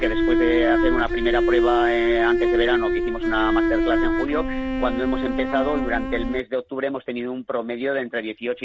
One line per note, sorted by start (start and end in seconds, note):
0.00 1.07 E4
1.08 3.20 F4
3.20 4.28 E4
4.29 6.39 C4